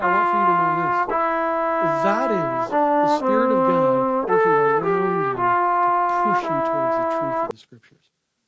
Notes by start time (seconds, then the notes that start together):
0.00 F4
1.10 E4
2.70 D4
3.20 C4
4.28 A4
4.82 G4
5.36 F4
6.42 E4